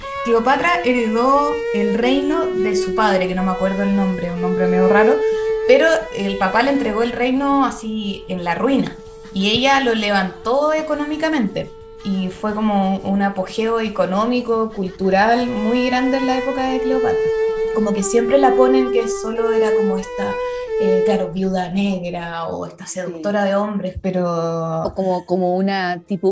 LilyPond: \new Staff \with { instrumentName = "viola" } { \time 4/4 \tempo 4 = 90 cis''8 b'4. ais'4 fis'4~ | fis'4 b'4. a'4.~ | a'4 b'2 a'4~ | a'1~ |
a'1~ | a'2. b'4~ | b'4 a'2 g'4~ | g'4 a'4 b'4 a'4 | }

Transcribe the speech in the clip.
Cleopatra heredó el reino de su padre, que no me acuerdo el nombre, un nombre medio raro, pero el papá le entregó el reino así en la ruina y ella lo levantó económicamente y fue como un apogeo económico, cultural muy grande en la época de Cleopatra. Como que siempre la ponen que solo era como esta eh, claro, viuda negra o esta seductora de hombres, o pero como, como una tipo